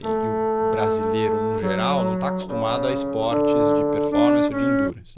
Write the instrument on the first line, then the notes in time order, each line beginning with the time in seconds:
bassoon
0.02 A3
1.61 F#3
2.48 C#3
3.29 D3
4.11 D4
4.51 C#4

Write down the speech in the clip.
E, e o brasileiro, no geral, não está acostumado a esportes de performance ou de endurance.